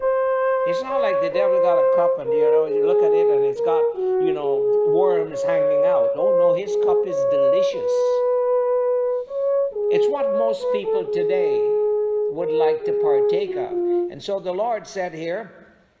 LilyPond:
\new Staff \with { instrumentName = "horn" } { \time 4/4 \tempo 4 = 136 c''2 cis''4 c''4~ | c''4 ais'4 gis'2 | ais'4 fis'4 gis'2 | cis''2 c''4 gis'4 |
cis''4. b'2~ b'8~ | b'4 cis''4 gis'4 cis''4 | b'8 a'8 gis'2. | ais'4 gis'4. fis'8 f'4 | }